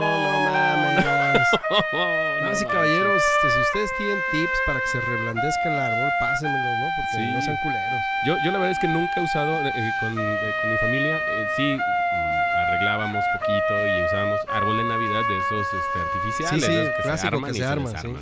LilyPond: \new Staff \with { instrumentName = "trumpet" } { \time 4/4 \tempo 4 = 112 gis''4 g''4 f''4 dis''4~ | dis''4 d''2 c''4~ | c''2 f''2 | g''1~ |
g''2. dis''4~ | dis''2 f''2~ | f''16 fis''16 f''8 dis''2 cis''4~ | cis''2. dis''4 | }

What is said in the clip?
no, No. mames. no y manches. caballeros, este, si ustedes tienen tips para que se reblandezca el árbol, pásenmelos, ¿no? Porque Sí. no sean culeros. Yo, yo la verdad es que nunca he usado eh, con, eh, con mi familia. eh, sí, mm, arreglábamos poquito y usábamos árbol de Navidad de esos este, artificiales. sí, sí, esos que clásico se arman que y se arman, desarman,